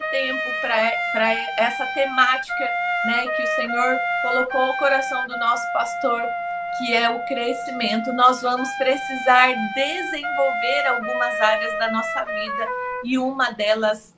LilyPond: \new Staff \with { instrumentName = "trumpet" } { \time 4/4 \tempo 4 = 147 dis''2 f''4 g''4~ | g''2 f''2 | dis''4 f''2 g''4~ | g''4 f''2.~ |
f''1~ | f''4 g''2.~ | g''4 f''2 dis''4~ | dis''4 e''4 dis''8 cis''8 b'4 | }